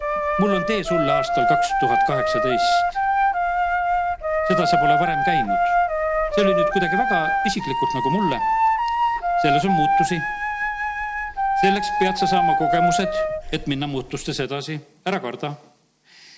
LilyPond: \new Staff \with { instrumentName = "flute" } { \time 4/4 \tempo 4 = 143 d''2 e''4 f''4 | g''4 dis''4 f''4 g''4 | f''2 dis''4 f''4 | g''4 f''4 dis''4 d''4 |
g''2 ais''2 | a''4 ais''4 f''4 g''4 | gis''2. g''4 | gis''4 g''4 f''4 dis''4 | }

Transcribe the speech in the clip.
mul on tee sulle aastal kaks tuhat kaheksateist. seda sa pole varem käinud. see oli nüüd kuidagi väga isiklikult nagu mulle. selles on muutusi. selleks pead sa saama kogemused, et minna muutustes edasi, ära karda